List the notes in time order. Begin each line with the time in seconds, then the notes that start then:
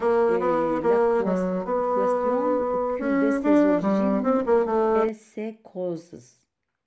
0.00 A#3
0.39 B3
0.83 A#3
1.24 F#3
1.64 B3
2.98 C#4
3.43 D4
3.81 G3
4.22 C4
4.46 A#3
4.65 A3